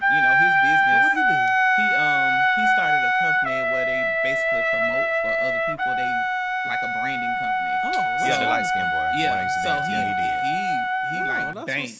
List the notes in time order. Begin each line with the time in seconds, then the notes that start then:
0.00 G5
1.15 F#5
3.45 E5
5.77 F#5